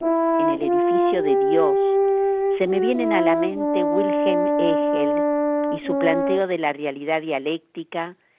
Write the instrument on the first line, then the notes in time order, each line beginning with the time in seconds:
horn
0.01 E4
0.60 F4
1.15 G4
2.65 F#4
2.93 E4
3.50 D4
5.81 C#4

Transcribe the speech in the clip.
en el edificio de Dios, se me vienen a la mente Wilhelm Hegel y su planteo de la realidad dialéctica